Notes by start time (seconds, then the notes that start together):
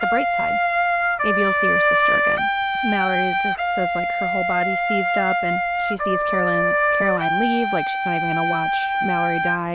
0.00 F5
1.19 D5
2.37 G5
3.57 F5
5.98 D5
7.19 G5